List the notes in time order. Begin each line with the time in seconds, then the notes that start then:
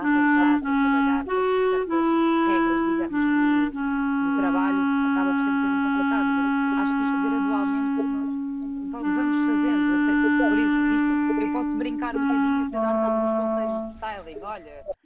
0.00 D4
0.60 C#4
1.25 F#4
1.86 E4
3.09 D4
3.71 C#4
8.99 D4
12.10 C#4
12.69 A3